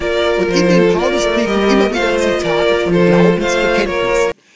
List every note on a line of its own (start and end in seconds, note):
0.00 0.47 A#3
0.00 1.43 F4
0.00 0.73 A#4
0.00 0.48 D5
0.47 0.96 F3
0.47 0.98 C5
0.73 0.96 A4
0.96 1.21 A#3
0.96 1.93 A#4
0.96 1.46 D5
1.22 1.45 A3
1.45 1.90 G3
1.45 1.92 G4
1.45 1.93 D#5
1.90 2.39 A3
1.90 4.32 F4
1.90 2.40 C5
1.90 2.17 F5
2.19 2.43 D#5
2.40 2.88 A#3
2.40 2.89 A#4
2.40 2.91 D5
2.88 3.36 F3
2.88 3.39 A4
2.88 3.40 C5
3.39 3.85 A3
3.39 3.87 C5
3.39 3.85 F5
3.85 4.32 A#3
3.85 4.32 A#4
3.85 4.32 C#5